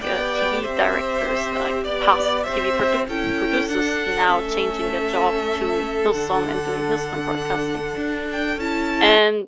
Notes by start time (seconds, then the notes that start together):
0.00 B3 G4 D5 G5
0.60 C4 C5 E5
1.84 B3 D5
2.43 C4 C5 E5
3.07 C#4 E4 A4 G5
3.68 D4 F#5
4.27 A3 C#4 E5
6.11 D3 D4 F#5
7.96 D4
8.31 G5
8.56 C#4 E4 A5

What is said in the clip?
uh, tv directors like past tv produ- mm. producers now changing their job to hillsong and doing hillsong broadcasting and